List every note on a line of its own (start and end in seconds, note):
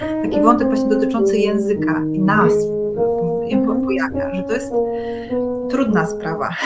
0.00 0.28 D#4
0.32 0.58 D4
0.58 1.17 C4
1.17 1.75 G3
1.75 2.34 D#3
2.35 2.94 G#3
2.96 3.50 A#3
3.50 4.09 C4
4.13 4.70 C#4
4.70 5.29 A#3
5.29 5.88 B3
5.89 6.47 G#3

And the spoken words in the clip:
taki wątek właśnie dotyczący języka i nie, po- Mhm. pojawia, że to jest trudna sprawa.